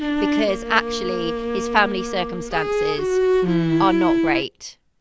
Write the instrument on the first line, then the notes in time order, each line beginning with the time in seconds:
viola
0.00 D4
0.46 A#3
2.51 G#4
2.98 F#4
3.46 E4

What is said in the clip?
Because actually, his family circumstances are not great.